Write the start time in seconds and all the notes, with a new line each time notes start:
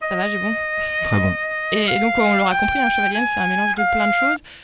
0.01 D#5
1.87 F5
2.50 G5
3.12 G#5
3.77 F5